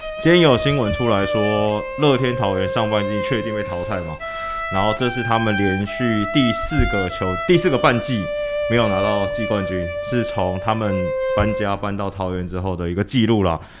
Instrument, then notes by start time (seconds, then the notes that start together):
violin
0.00 D#5
0.83 D5
1.69 C5
4.19 E5
4.99 G5
5.86 E5
6.69 F5
7.09 E5
7.52 D5
10.83 C5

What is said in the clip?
今天有新闻出来说，乐天桃园上半季确定被淘汰嘛，然后这是他们连续第四个球第四个半季没有拿到季冠军，是从他们搬家搬到桃园之后的一个记录啦。